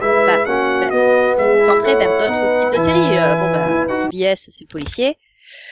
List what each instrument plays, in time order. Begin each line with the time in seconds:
0.00 tuba G#3, trombone E4, horn B4, trumpet E5
0.45 tuba A#3, trombone C#4, horn F#4, trumpet F#5
0.90 tuba B3, trombone B3, trumpet D#5
1.37 tuba G#3, horn G#4, trumpet E5
1.58 trombone E4
1.82 tuba A3, horn C#5, trumpet F#5
2.27 tuba B3, trombone D#4, horn B4
2.73 tuba E3, trombone E4, trumpet G#5
3.65 tuba E4
3.88 tuba D#4, trombone F#4, trumpet F#5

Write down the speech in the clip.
pas ben, centrés vers d'autres styles de séries. Euh, bon bah CBS, c'est le policier.